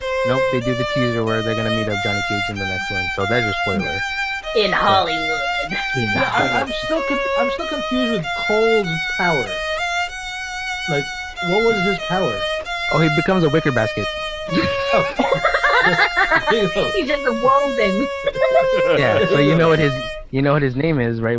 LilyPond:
\new Staff \with { instrumentName = "violin" } { \time 4/4 \tempo 4 = 95 c''4 d''4 dis''4 f''4 | g''4 f''4 g''4 dis''4 | f''4 g''4 f''8 dis''8 cis''4 | dis''4 f''4 fis''4 dis''8 f''8 |
fis''2 f''4 dis''4 | f''4 dis''2 cis''4 | f''2 dis''4 cis''4~ | cis''4 c''4 cis''4 dis''4 | }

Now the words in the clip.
nope, they do the teaser where they're gonna meet up Johnny Cage in the next one. So that's your spoiler. In Hollywood. Yeah, I, I'm still con- I'm still confused with Cole's power. Like, what was his power? Oh, he becomes a wicker basket. Oh, there you go. He's just a woven. Yeah. So you know what his you know what his name is, right?